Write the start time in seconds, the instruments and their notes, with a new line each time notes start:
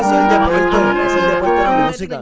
0.00 bassoon G3, clarinet D4, oboe A#4, flute G5
0.26 clarinet E4
0.48 bassoon F3, clarinet F4, oboe G#4, flute G#5
0.70 bassoon G3, oboe A#4
0.94 bassoon G#3, oboe C5
1.19 bassoon F3
1.42 bassoon A#3, oboe C#5, flute G5
1.65 bassoon C4, clarinet D#4, oboe D#5